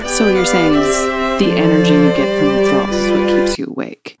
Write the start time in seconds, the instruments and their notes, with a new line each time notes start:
0.00 cello B3, viola G4, violin D5 G5
0.35 violin F5
0.73 cello C4, violin E5
1.09 violin C5
1.41 cello F3, viola A4, violin D5
2.15 cello G3, viola G4
2.87 viola F4, violin B4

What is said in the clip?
So what you're saying is the energy you get from the thralls is what keeps you awake.